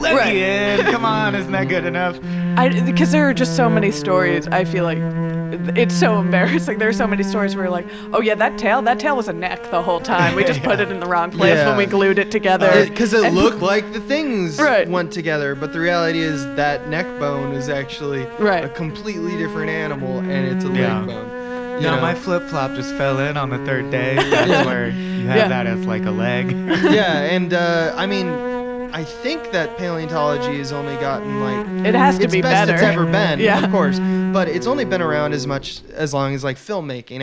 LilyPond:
\new Staff \with { instrumentName = "cello" } { \time 4/4 \tempo 4 = 54 c2 f4 e8 d8 | e4 f4 g4 gis4~ | gis8 ais8 c'8 ais8 gis2~ | gis2 cis'4 b4 |
ais4 gis4 fis4 b4 | cis'4 cis4 fis2~ | fis4 b4 ais4 b8 ais8 | gis8 fis8 e4 fis4 b,4 | }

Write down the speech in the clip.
Let Right. me in. Come on, isn't that good enough? I because there are just so many stories. I feel like it's so embarrassing. There are so many stories where like, oh yeah, that tail, that tail was a neck the whole time. We just put it in the wrong place Yeah. when we glued it together. because it And- looked like the things Right. went together, but the reality is that neck bone is actually Right. a completely different animal, and it's a Yeah. leg bone. You no, know? my flip flop just fell in on the third day. That's where you have Yeah. that as like a leg. yeah, and uh, I mean, I think that paleontology has only gotten like It has to be it's be best better. it's ever been, Yeah. of course. But it's only been around as much as long as like filmmaking.